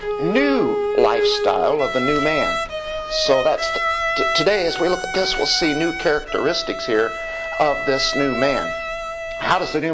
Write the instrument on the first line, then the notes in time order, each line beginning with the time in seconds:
violin
0.00 G#4
1.78 E5
2.69 D#5
3.57 E5
4.47 F#5
6.27 E5